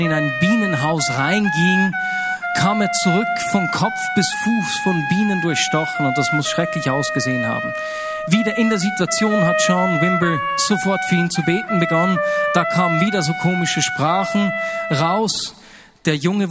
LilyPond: \new Staff \with { instrumentName = "trumpet" } { \time 4/4 \tempo 4 = 126 dis''2 f''8 fis''8 gis''4 | fis''4 f''2. | fis''4 gis''2~ gis''8 fis''8~ | fis''8 f''4 dis''2~ dis''8~ |
dis''4. e''4 fis''8 e''8 dis''8~ | dis''8 e''4 cis''4 fis''4~ fis''16 g''16 | fis''8 e''4 d''4 e''4 fis''8~ | fis''4. e''2~ e''8 | }